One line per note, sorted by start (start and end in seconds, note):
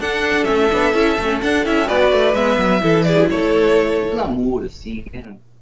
0.00 0.47 D4
0.00 0.44 D4
0.00 1.87 A4
0.00 0.44 F#5
0.44 0.72 A3
0.44 0.68 C#4
0.44 1.38 E5
0.71 0.94 B3
0.71 0.93 D4
0.93 1.17 C#4
0.93 1.17 E4
1.18 1.42 A3
1.18 1.42 C#4
1.41 1.64 D4
1.41 1.66 D4
1.41 1.65 F#5
1.64 1.89 C#4
1.64 1.85 E4
1.64 1.88 E5
1.85 2.12 B3
1.85 2.32 F#4
1.85 2.81 B4
1.85 2.34 D5
2.12 2.33 A3
2.33 2.57 G#3
2.33 2.80 B3
2.33 3.03 E5
2.58 2.81 F#3
2.80 3.30 E3
2.80 4.22 E4
2.80 3.05 A4
3.03 3.30 G#4
3.03 3.27 D5
3.30 4.25 A3
3.30 4.25 A4
3.30 4.24 C#5